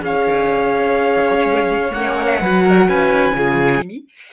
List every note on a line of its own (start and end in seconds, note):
0.00 1.92 C#4
0.00 1.90 G#4
0.00 1.93 F5
0.07 2.40 C#5
1.92 2.40 A#3
1.92 2.41 C#4
1.92 2.88 F#5
2.40 2.88 F#3
2.40 3.34 F#4
2.40 2.63 B4
2.63 2.87 A#4
2.88 3.33 C#4
2.88 3.36 B4
2.88 3.82 G#5
3.33 3.81 C#3
3.33 3.82 F4
3.33 3.82 G#4